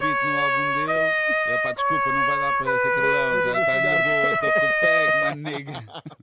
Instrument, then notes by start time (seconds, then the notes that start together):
trumpet
0.00 C#5
0.87 D#5
1.76 C#5
2.65 B4
3.53 E5
4.41 D#5